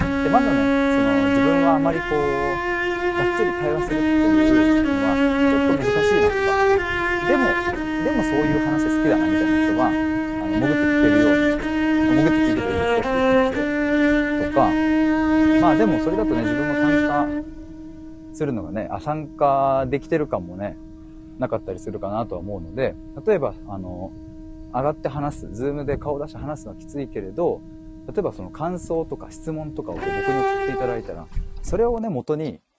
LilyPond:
\new Staff \with { instrumentName = "cello" } { \time 4/4 \tempo 4 = 62 cis'2 f'2 | dis'4 cis'4 gis'8 g'8 f'4 | dis'2. d'4 | dis'4 ais8 c'8 d'4 dis'4~ |
dis'4 d'4 dis'2~ | dis'1~ | dis'1~ | dis'2. g'4 | }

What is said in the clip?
で、まだね、その自分はあまりこう、がっつり対話するっていうのは、ちょっと難しいなとか。でも、でもそういう話好きだなみたいな人は、あの、潜って聞けるように、潜って聞いてていいですよっていう風にして、とか、まあでもそれだとね、自分も参加するのがね、あ、参加できてる感もね、なかったりするかなとは思うので、例えば、あの、上がって話す、ズームで顔出して話すのはきついけれど、例えばその感想とか質問とかをこう僕に送っていただいたら、それをね、元に